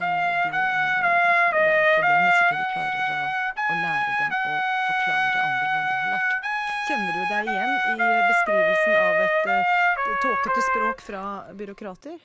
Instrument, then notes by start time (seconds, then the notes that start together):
trumpet
0.00 F5
0.52 F#5
1.02 F5
1.52 D#5
2.02 F5
2.52 F#5
3.56 G#5
4.30 F#5
6.42 G#5
7.46 F#5
7.98 F5
8.46 D#5
9.46 F5
9.96 C#5
10.47 C5